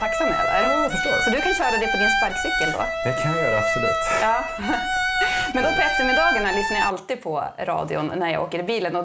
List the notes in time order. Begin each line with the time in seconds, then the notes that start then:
0.00 E5
0.89 F#5
1.37 G5
1.62 A5
1.82 G5
2.30 F#5
2.79 E5
4.62 F#5
5.53 G5
6.45 A5